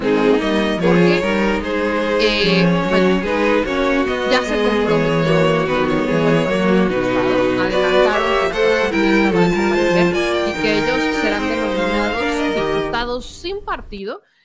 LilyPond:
<<
  \new Staff \with { instrumentName = "violin" } { \time 4/4 \tempo 4 = 148 gis'4 dis''4 cis''2 | c''2 cis''2 | b'4 cis''4 dis''2 | cis''2 b'8 cis''4.~ |
cis''4 b'2 d''4 | e''4 fis''4 g''4 a''4~ | a''4 gis''8 g''2~ g''8~ | g''4 f''4. dis''4. | }
  \new Staff \with { instrumentName = "violin" } { \time 4/4 dis'2 gis'4 ais'4 | gis'2. fis'4 | gis'4 fis'2 gis'4~ | gis'4 fis'2 gis'4 |
fis'2. b'4 | cis''4 c''4 ais'4 a'8 ais'8 | c''4 d''4 ais'2 | c''2 ais'2 | }
  \new Staff \with { instrumentName = "viola" } { \time 4/4 c'4 ais4 f'4 dis'4~ | dis'2 cis'2 | dis'4 cis'4 b2~ | b4 ais4 b2 |
ais4 dis'2 fis'4 | g'4 a'4 e'4 f'4~ | f'2 dis'2~ | dis'2 d'4 g'4 | }
  \new Staff \with { instrumentName = "cello" } { \time 4/4 gis4 g4 f4 g4 | gis2 f4 fis4 | gis4 ais4 b4 gis4 | e2 dis4 e4 |
fis4 b,2 b4 | ais4 a4 g4 f8 g8 | gis8 f8 ais4 dis4 dis'8 d'8 | c'8 ais8 gis4 ais4 dis4 | }
>>